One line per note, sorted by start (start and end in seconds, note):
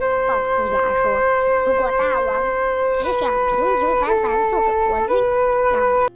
0.00 3.03 C5
3.03 4.05 B4
4.06 5.08 A4
5.08 6.08 B4